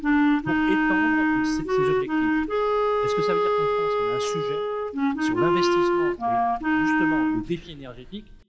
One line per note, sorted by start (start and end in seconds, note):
0.00 0.41 D4
0.43 1.65 D#4
1.65 2.05 F#4
2.05 2.46 D#4
2.47 4.93 G#4
4.93 5.13 C#4
5.14 5.33 D#4
5.33 6.16 F4
6.17 6.58 A#3
6.60 7.42 D#4